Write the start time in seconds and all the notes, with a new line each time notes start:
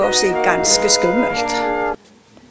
0.00 B3 D#4 F#4 D#5
0.31 A#3 F5
0.66 G#3 B4
1.30 A#3 D4 A#4
1.61 G#4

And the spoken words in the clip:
år siden ganske skummelt.